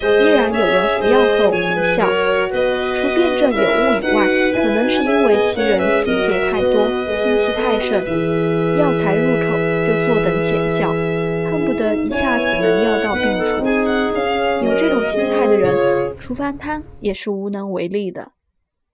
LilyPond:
<<
  \new Staff \with { instrumentName = "violin" } { \time 4/4 \tempo 4 = 119 dis''4 e''4 dis''4 gis''4 | cis''4 dis''2 e''4 | fis''4 gis''2 fis''8 e''8 | dis''8 e''8 dis''2. |
e''1~ | e''1 | gis''4 fis''2 gis''8 fis''8 | f''4 dis''2 cis''4 | }
  \new Staff \with { instrumentName = "clarinet" } { \time 4/4 c''4 cis''4 c''4 cis''8 b'8 | ais'4 b'2 ais'4 | b'2 e''8 dis''8 cis''8 b'8 | ais'4 b'2.~ |
b'1~ | b'1 | cis''2 b'8 a'8 gis'4~ | gis'4 ais'4 gis'2 | }
  \new Staff \with { instrumentName = "horn" } { \time 4/4 gis'1 | fis'2. e'4 | fis'4 e'8 fis'8 gis'4 cis'4 | fis'2 gis'4 a'8 fis'8 |
gis'1~ | gis'1 | e'2 dis'2~ | dis'16 cis'4~ cis'16 c'16 ais16 c'4 f'4 | }
  \new Staff \with { instrumentName = "tuba" } { \time 4/4 gis4 cis'4 gis4 f4 | fis4 b2 cis'4 | dis'4 e'8 dis'8 cis'8 b8 ais8 gis8 | fis4 b4 gis4 b4 |
e1~ | e2. e'8 dis'8 | cis'8 b8 a4 b4 c'4 | cis'4 fis4 gis4 cis4 | }
>>